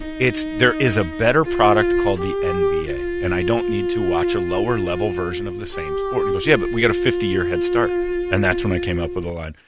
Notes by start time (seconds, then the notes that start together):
0.00 D#4
1.44 F4
2.17 G4
2.84 F4
5.71 G4
6.43 F4